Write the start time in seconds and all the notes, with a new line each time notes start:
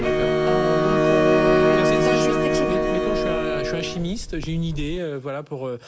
0.00 D#3 A#3 F#4 D#5